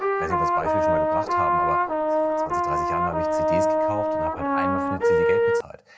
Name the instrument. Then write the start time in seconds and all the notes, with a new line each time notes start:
trombone
0.00 G4
0.30 F4
0.64 D#4
1.27 F4
1.88 D#4
2.49 F4
3.12 D#4
4.38 C#4
5.00 A#4